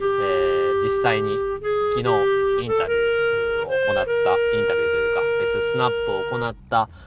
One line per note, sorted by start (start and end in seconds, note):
0.00 1.61 G4
1.61 2.02 G#4
2.03 2.64 G4
2.66 2.86 A4
2.86 3.67 A#4
3.67 4.06 C5
4.06 6.51 A#4